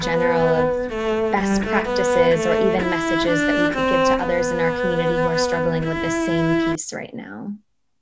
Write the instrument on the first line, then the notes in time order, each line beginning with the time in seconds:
cello
0.01 B3
0.90 A3
1.39 G3
1.64 A3
1.85 B3
2.32 A3
2.82 E4
3.26 D4
3.73 C4
4.19 B3
5.83 E4